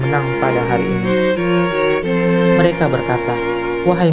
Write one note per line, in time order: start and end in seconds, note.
0.00 0.32 A#3
0.00 1.01 C#4
0.00 0.66 F4
0.00 1.03 A#4
0.33 0.67 G#3
0.66 1.35 F#3
0.66 1.34 F#4
1.03 1.36 D#4
1.03 1.36 C5
1.35 1.69 F3
1.35 1.69 F4
1.35 2.01 A#4
1.35 2.04 C#5
1.69 2.02 D#3
1.69 2.02 F#4
2.01 2.70 F3
2.01 2.69 C4
2.01 2.69 A4
2.01 2.69 C5
2.69 4.04 A#2
2.69 4.04 C#4
2.69 4.04 F4
2.69 4.03 A#4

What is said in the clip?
menang pada hari ini. Mereka berkata, Wahai